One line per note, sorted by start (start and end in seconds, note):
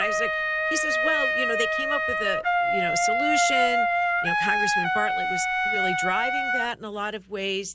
0.00 2.42 D#5
2.44 4.25 F5
4.25 4.84 G#5
4.84 6.66 F#5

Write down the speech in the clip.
I was like, he says, well, you know, they came up with a, you know, solution. You know, Congressman Bartlett was really driving that in a lot of ways.